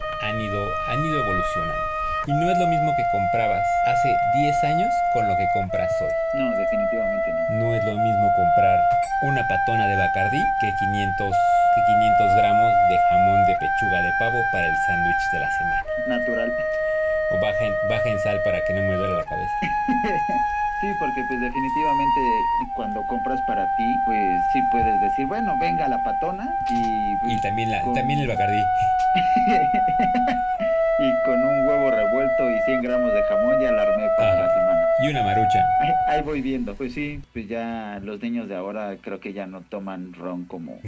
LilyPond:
\new Staff \with { instrumentName = "flute" } { \time 4/4 \tempo 4 = 53 dis''2 f''2~ | f''4 e''2 f''4 | g''2 f''2 | g''2 dis''2~ |
dis''4 gis''2 ais''4 | g''1~ | g''4 fis''2 e''4~ | e''4 dis''4 e''4 fis''4 | }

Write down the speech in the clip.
han ido, han ido evolucionando. Y no es lo mismo que comprabas hace 10 años con lo que compras hoy. No, definitivamente no. No es lo mismo comprar una patona de Bacardí que 500, que 500 gramos de jamón de pechuga de pavo para el sándwich de la semana. Natural. O baja en, baja en sal para que no me duele la cabeza. Sí, porque pues definitivamente cuando compras para ti, pues sí puedes decir, bueno, venga la patona y... Y también, la, con- también el Bacardí. y con un huevo revuelto y 100 gramos de jamón ya la armé para la semana. Y una maruchan. Ahí, ahí voy viendo. Pues sí, pues ya los niños de ahora creo que ya no toman ron como,